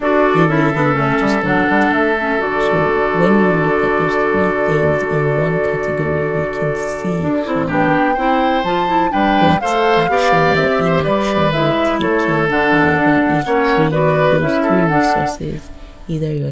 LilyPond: <<
  \new Staff \with { instrumentName = "flute" } { \time 4/4 \tempo 4 = 125 d''4 e''2 fis''4 | e''4 d''2.~ | d''1~ | d''1 |
g''2 a''4 g''4 | f''2 e''4 d''4 | e''4 cis''4 fis''2~ | fis''4 d''4 e''4 fis''4 | }
  \new Staff \with { instrumentName = "oboe" } { \time 4/4 a'1~ | a'1~ | a'1~ | a'1 |
g'4 c''2 b'4 | c''4 d''4. c''8 b'4~ | b'4 a'2. | cis''4 b'4. a'4. | }
  \new Staff \with { instrumentName = "clarinet" } { \time 4/4 fis'4 e'8 d'8 cis'4 d'4~ | d'8 cis'8 fis'2.~ | fis'1~ | fis'2.~ fis'8 e'8 |
d'4 e'4 f'8 e'8 d'4 | a'4 g'2. | e'2 d'2 | cis'4 fis'4 e'4 d'4 | }
  \new Staff \with { instrumentName = "bassoon" } { \time 4/4 d'4 cis'8 b8 a8 g8 fis8 g8 | a4 d2.~ | d1~ | d2. d'8 c'8 |
b4 c'4 f4 g4 | a4 b4 c'4 g4 | gis4 a4 d4 d'4 | ais4 b4 cis'4 d'4 | }
>>